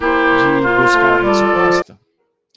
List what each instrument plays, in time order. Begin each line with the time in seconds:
0.00 bassoon A#3, clarinet E4, oboe G4, flute C5
0.62 oboe F4, clarinet F4
0.92 bassoon A3
1.21 bassoon G3, oboe A4, flute D5
1.54 bassoon F3